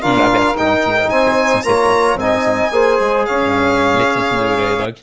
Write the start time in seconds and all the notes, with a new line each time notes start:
0.00 D4 F4 A#4 F5
0.54 D#4 G5
1.09 C4 C5 G#5
1.63 A#3 F4 C#5 A#5
2.15 C4 D#4 D#5 G#5
2.71 A#3 G#4 C5
3.00 G#3
3.25 C#4 C#5 F5
4.33 C#3